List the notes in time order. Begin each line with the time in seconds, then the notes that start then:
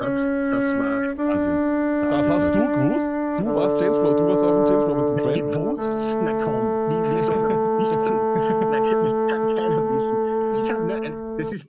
0.00 C#4
1.16 D4
3.44 D3
5.75 A3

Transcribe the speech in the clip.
hat. Das war Wahnsinn. Das, das hast du gewusst? Du warst James, du warst auf dem James Robinson Train. Gewusst? Na komm, wie, wie soll man das wissen? Na, das kann keiner wissen. Ich habe ne, das ist